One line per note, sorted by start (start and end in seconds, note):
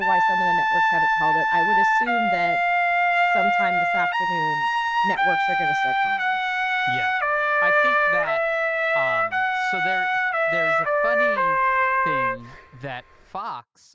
0.00 2.06 A5
2.06 4.12 F5
4.12 5.15 A#5
5.16 6.18 G5
6.18 7.21 F#5
7.21 8.24 D5
8.26 9.30 E5
9.31 10.33 F#5
10.33 10.84 E5
10.85 11.36 D5
11.36 12.39 C5